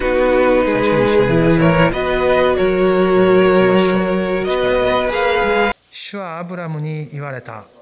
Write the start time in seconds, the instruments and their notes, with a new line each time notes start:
0.00 cello B3, viola D#4, violin F#4 B4
0.65 cello G#3, violin G#4
1.28 cello E3, viola E4
1.59 violin A#4 C#5
1.92 cello B3, viola F#4, violin B4 D#5
2.56 cello F#3, violin A#4 C#5
4.44 cello B3, violin B4 D#5
5.08 cello A#3, viola G#4, violin F5
5.43 cello G#3